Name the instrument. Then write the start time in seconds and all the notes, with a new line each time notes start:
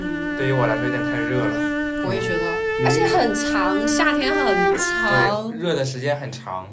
cello
0.00 D4
2.11 A4
3.18 D4
4.21 G4
4.78 F4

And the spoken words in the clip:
对于我来说有点太热了，我也觉得，而且很长，夏天很长，，热的时间很长。